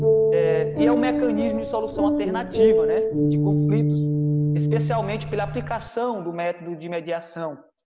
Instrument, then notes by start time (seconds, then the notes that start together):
tuba
0.00 A3
0.76 D4
1.34 C#4
1.96 D4
2.23 F#3
2.54 A3
3.11 D3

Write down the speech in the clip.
é, e é um mecanismo de solução alternativa né, de conflitos, especialmente pela aplicação do método de mediação,